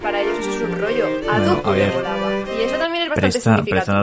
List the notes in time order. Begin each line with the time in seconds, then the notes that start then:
0.00 A#3 D4 F4 A#4
0.19 A3
0.40 G3 G4
0.61 F3
0.79 D#3 D#4 C5
1.21 D3 F4 A4 D5
1.44 B4
1.63 C3 G4 C5 D#5
2.03 G3 B4 D5
2.45 C4 C5 D#5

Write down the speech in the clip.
para ellos eso es un rollo. A Bueno, Dooku a le molaba. Y eso también es bastante Presta, prestan significativo.